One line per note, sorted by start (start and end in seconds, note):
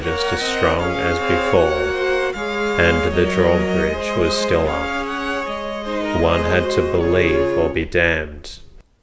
0.00 0.39 A#3
0.00 0.79 A#4
0.00 0.39 C#5
0.00 0.78 F#5
0.39 0.79 C4
0.39 0.78 D#5
0.78 1.18 C#4
0.78 1.55 G#4
0.78 1.93 C#5
0.78 1.55 F5
1.19 1.55 C4
1.55 2.33 A#3
1.55 2.33 F#4
1.55 2.32 F#5
1.93 2.32 C5
2.32 3.11 G#3
2.32 3.13 G#4
2.32 3.91 C#5
2.32 3.10 F5
3.10 3.87 F#3
3.10 3.90 A#4
3.10 4.66 D#5
3.87 4.65 G#3
3.87 5.84 G#4
3.87 4.67 C5
4.66 5.46 C#4
4.66 5.84 C#5
4.66 5.05 F5
5.06 5.45 F#5
5.46 7.00 G#3
5.46 6.99 D#5
5.84 6.20 D#4
5.84 6.02 C5
6.02 6.22 A#4
6.20 6.59 G#4
6.20 7.00 C5
6.61 7.00 F#4
6.99 7.78 C#3
6.99 7.81 F4
6.99 7.78 G#4
6.99 7.77 C#5